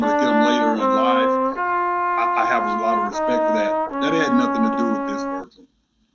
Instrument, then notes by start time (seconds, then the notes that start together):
trombone
0.00 D4
0.78 C4
1.55 F4
3.12 D#4
3.90 C#4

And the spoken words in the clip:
them, or they get them later in life. I, I have a lot of respect for that. That had nothing to do with this, Virgil.